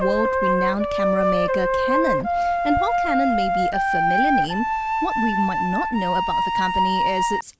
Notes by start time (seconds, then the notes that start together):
0.00 C5
0.78 D5
1.47 C5
2.23 F5
3.72 G5
4.48 A5
5.93 A#5